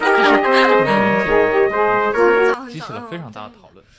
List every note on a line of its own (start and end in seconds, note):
0.00 0.19 D#4
0.00 0.65 G4
0.00 0.41 A#4
0.00 2.12 D#5
0.23 0.44 D4
0.43 0.87 C4
0.43 0.85 C5
0.65 0.83 G#4
0.83 1.25 G3
0.83 1.26 A#4
0.83 1.70 C#5
1.25 1.68 D#3
1.25 1.48 G#4
1.50 1.72 G4
1.69 2.11 G#3
1.69 2.14 G#4
1.69 2.13 C5
2.12 2.54 A#3
2.12 2.34 F4
2.12 2.54 A#4
2.12 2.54 C#5
2.34 2.54 F#4